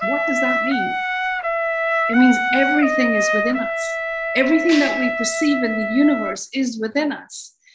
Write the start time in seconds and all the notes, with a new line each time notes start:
0.00 E5
0.71 F#5
1.42 E5
2.13 F#5
2.82 D#5
3.54 E5